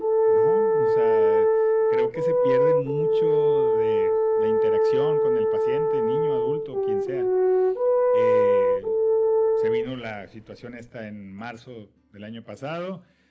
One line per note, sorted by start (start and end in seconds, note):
0.00 2.12 A4
2.14 2.85 B4
2.86 6.72 A4
6.72 7.06 G4
7.06 7.75 F#4
7.75 8.81 B4
8.83 9.89 A4